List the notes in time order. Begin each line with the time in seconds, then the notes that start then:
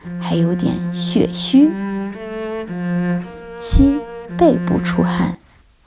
0.03 F3
1.59 G3
2.14 A3
2.68 F3
3.22 A#3
4.29 F3